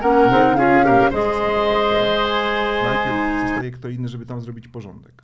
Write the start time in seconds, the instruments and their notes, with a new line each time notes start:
0.00 bassoon A#3, clarinet C#4, oboe A#4, flute F#5
0.30 bassoon C4, clarinet D#4
0.55 bassoon C#4, clarinet F4, oboe G#4, flute F5
0.83 clarinet G4, oboe A#4
1.10 bassoon G#3, clarinet G#4, oboe C5, flute D#5
2.24 flute G#5
3.06 clarinet D#4